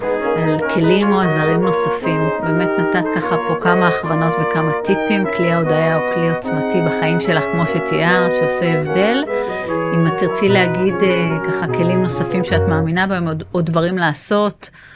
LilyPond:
<<
  \new Staff \with { instrumentName = "trumpet" } { \time 4/4 \tempo 4 = 149 gis'4. ais'8 b'8 cis''8 dis''4 | cis''4 c''4 ais'4. c''8 | cis''4 dis''4 d''2 | g''4 e''4 dis''2 |
fis''2 e''2 | dis''4. e''8 fis''4 e''8 dis''8 | cis''2 b'4 cis''8 b'8 | ais'4 gis'2 fis'4 | }
  \new Staff \with { instrumentName = "horn" } { \time 4/4 dis'2 gis'4 ais'4~ | ais'4 gis'4 g'4. a'8 | ais'4 c''4 ais'2~ | ais'2 b'2 |
gis'2. fis'4~ | fis'2. b'4~ | b'4 ais'4 fis'4 gis'4 | fis'2 f'4 cis'4 | }
  \new Staff \with { instrumentName = "trombone" } { \time 4/4 b8 cis'8 dis'8 cis'8 dis'8 f'8 fis'4 | f'4 dis'2. | f'4 fis'4 f'2 | dis'4 e'4 fis'2 |
dis'2 cis'2 | b2 cis'4 b4 | gis'4 fis'8 e'8 dis'4 cis'4~ | cis'4 dis'4 cis'8 b8 ais4 | }
  \new Staff \with { instrumentName = "tuba" } { \time 4/4 gis8 ais8 b8 ais8 gis4 fis8 gis8 | ais4 c'8 cis'8 dis'2 | ais4 a4 ais2 | dis'4 cis'4 b2 |
c'2 cis'4 ais4 | b2 ais4 gis8 fis8 | e4 fis4 b,4 f4 | fis4 b,4 cis4 fis,4 | }
>>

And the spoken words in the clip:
על כלים או עזרים נוספים. באמת נתת ככה פה כמה הכוונות וכמה טיפים, כלי ההודיה או כלי עוצמתי בחיים שלך, כמו שתיארת, שעושה הבדל. אם את תרצי להגיד אה, ככה כלים נוספים שאת מאמינה בהם, או דברים לעשות,